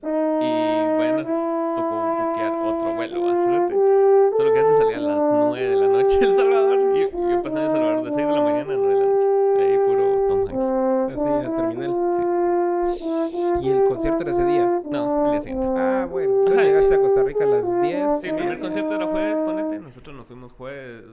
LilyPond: \new Staff \with { instrumentName = "horn" } { \time 4/4 \tempo 4 = 97 dis'2 e'2~ | e'4 f'4 g'4 a'4 | d'4 g'2~ g'8 f'8 | dis'4 d'4 g'2~ |
g'4 c'4 d'8 e'8 f'4~ | f'4 e'8 f'8 g'8 e'8 f'4 | d'4 c'4 g'2 | gis'8 f'8 d'8 dis'16 f'16 dis'2 | }